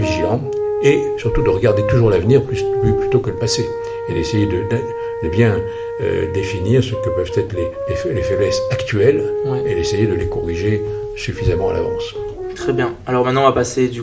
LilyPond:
\new Staff \with { instrumentName = "horn" } { \time 4/4 \tempo 4 = 148 dis'4 gis'2 ais'4 | c''4 ais'8 gis'8 g'2 | ais'1~ | ais'1~ |
ais'4 c''4 ais'8 c''8 cis''4 | c''2 gis'2~ | gis'1 | ais'2 gis'8 fis'8 f'4 | }